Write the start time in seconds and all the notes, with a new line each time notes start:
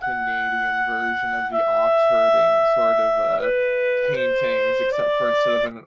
0.00 F#5
1.51 E5
3.40 B4
4.15 C5
4.91 D5